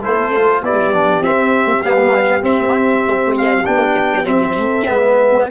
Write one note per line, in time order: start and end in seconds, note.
0.00 0.62 A3
0.00 0.31 E4
0.00 0.61 A4
0.00 0.64 C5
0.35 0.63 F4
0.62 1.20 B3
0.62 0.93 E4
0.62 4.58 G4
0.62 1.23 D5
0.93 1.23 D4
1.20 1.81 C4
1.20 1.84 C4
1.20 1.82 E5
1.81 2.41 G3
1.81 2.42 B3
1.81 2.43 F5
2.42 3.63 C4
2.42 3.64 C4
2.42 3.35 E5
3.37 3.65 F5
3.65 4.28 B3
3.65 4.24 D4
3.65 4.26 G5
4.24 4.85 C4
4.24 4.88 C4
4.24 5.46 E5
4.58 4.89 A4
4.86 5.46 G#3
4.86 5.46 B3
4.86 5.46 B4